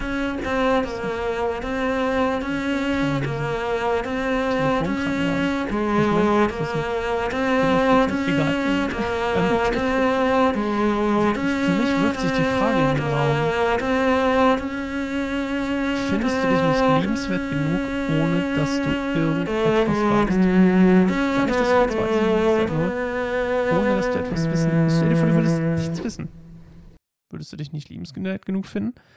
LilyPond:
\new Staff \with { instrumentName = "cello" } { \time 4/4 \tempo 4 = 74 cis'8 c'8 ais4 c'4 cis'4 | ais4 c'4 cis'4 gis4 | ais4 c'4 cis'4 ais4 | c'4 gis4 cis'4 c'4 |
ais4 c'4 cis'2 | c'4 cis'2. | a8 gis8 fis4 cis'8 b8 a4 | b2 e2 | }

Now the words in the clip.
Was ist das? Das Krankenwagen? klang so wie so ein Telefonkrankenwagen. Weißt du, Ah. mein? Ist das so ein Kinderspielzeug? Egal. Ja. Ähm, Telefonkrankenwagen. f- für mich wirft sich die Frage in den Raum. Findest du dich nicht liebenswert genug, ohne dass du irgendetwas weißt? Ich sage nicht, dass du nichts weißt. Hm. Ich sage nur, ohne dass du etwas wissen. Stell dir vor, du würdest nichts wissen. Würdest du dich nicht liebenswert genug finden?